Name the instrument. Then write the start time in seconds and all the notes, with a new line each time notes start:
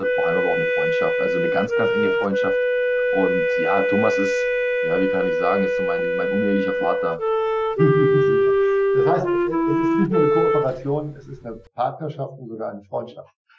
clarinet
0.00 B4
1.68 A#4
2.30 B4
7.19 A4
7.76 G4
9.23 F4
9.49 E4
10.09 A4